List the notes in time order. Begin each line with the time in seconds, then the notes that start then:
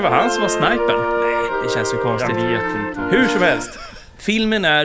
0.00 A3 F4 C5 F5
0.40 D#5
0.75 A#3 A#4 D5
1.47 D#3 G4 C5
2.22 F3 F4 A4
2.59 D#4
2.92 A#2 D4 F4 A#4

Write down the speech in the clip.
var han som var snipern? Nej, det känns ju Jag konstigt. vet inte. Hur som helst, filmen är